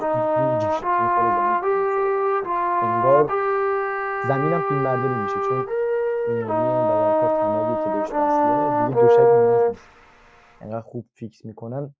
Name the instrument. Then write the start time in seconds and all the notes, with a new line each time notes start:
trombone
0.00 D#4
0.81 F4
1.62 G4
2.43 F4
3.28 G4
5.67 A#4
6.47 D#4
8.10 D4
8.92 A#3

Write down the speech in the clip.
می‌خوره زمین تموم شده بعد انگار زمینم فیلم برداری میشه چون ایمنی اون بدلکار طنابیه که بهش وصله دیگه دوشک نیاز نیست. انقدر خوب فیکس می‌کنن.